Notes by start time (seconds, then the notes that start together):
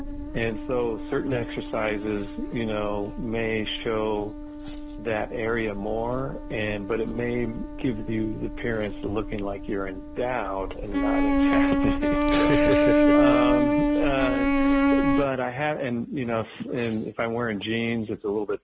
0.00 D4
10.92 C#4
12.00 D4
14.16 C#4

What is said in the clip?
And so certain exercises, you know, may show that area more and but it may give you the appearance of looking like you're endowed and not in chastity um uh but i have and you know and if i'm wearing jeans it's a little bit